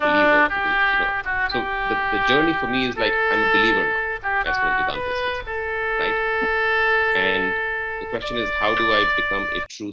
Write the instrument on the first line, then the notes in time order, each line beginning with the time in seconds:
oboe
0.00 D4
0.49 G4
1.24 F#4
1.50 G4
2.95 A4
4.22 G4
4.44 F#4
4.93 B4
5.46 A4
8.21 D5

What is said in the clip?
believer, you know. So the, the journey for me is like, I'm a believer now, as far as Vedanta is concerned, right? Yeah. And the question is, how do I become a true